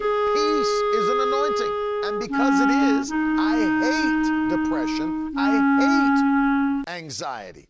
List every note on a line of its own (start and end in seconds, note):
0.00 2.27 G#4
2.28 3.04 C#4
3.07 5.32 D#4
5.32 6.84 C#4